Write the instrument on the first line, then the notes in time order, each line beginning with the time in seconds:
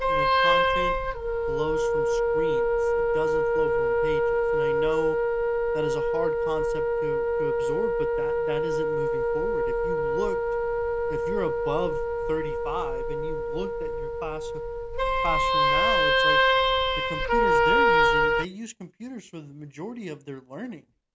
oboe
0.00 C5
1.14 A#4
14.97 C5
17.28 A#4